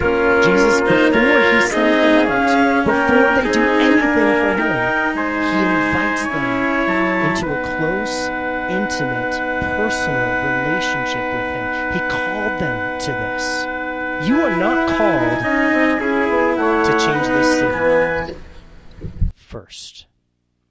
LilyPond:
<<
  \new Staff \with { instrumentName = "clarinet" } { \time 4/4 \tempo 4 = 105 ais'4. c''8 cis''4 dis''4 | f''4 g''4 gis''2 | g''4 gis''2. | a''4 fis''2.~ |
fis''1~ | fis''1~ | fis''4 gis''8 fis''8 gis''2~ | gis''4 fis''2 gis''4 | }
  \new Staff \with { instrumentName = "trumpet" } { \time 4/4 f'2 ais'4 gis'4~ | gis'4 ais'4 gis'4 ais'4~ | ais'4 c''2 cis''4~ | cis''4 b'2.~ |
b'1~ | b'1~ | b'2. dis''4 | gis'4 cis''4 b'2 | }
  \new Staff \with { instrumentName = "cello" } { \time 4/4 cis'4. dis'8 f'4 dis'4 | cis'2 dis'4 ais4 | dis'2. e'4~ | e'4 dis'2.~ |
dis'1~ | dis'1~ | dis'4 e'2 dis'4 | e'2 dis'4 b4 | }
  \new Staff \with { instrumentName = "bassoon" } { \time 4/4 ais2. c'4 | cis'4 ais4 c'4 d'4 | dis'4 gis2 cis'4 | fis4 b2.~ |
b1~ | b1~ | b4 e'4. dis'8 cis'8 c'8 | cis'8 b8 a4 b4 e4 | }
>>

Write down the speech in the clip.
Jesus, before he sends them out, before they do anything for him, he invites them into a close, intimate, personal relationship with him. He called them to this. You are not called to change this city first.